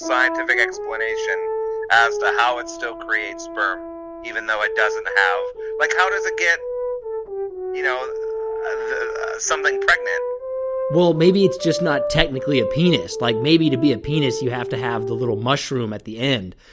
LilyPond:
\new Staff \with { instrumentName = "horn" } { \time 4/4 \tempo 4 = 124 e'4 fis'8 gis'8 a'2 | gis'4 e'2.~ | e'4. a'4 b'4 a'8~ | a'4. b'4 a'8 g'8 fis'8~ |
fis'8 a'2. g'8~ | g'8 b'4 c''4. b'8 c''8 | d''4. c''4 b'8 a'4 | e'4 a'4 g'2 | }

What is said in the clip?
scientific explanation as to how it still creates sperm, even though it doesn't have. Like, how does it get, you know, uh, uh, something pregnant? Well, maybe it's just not technically a penis. Like maybe to be a penis, you have to have the little mushroom at the end.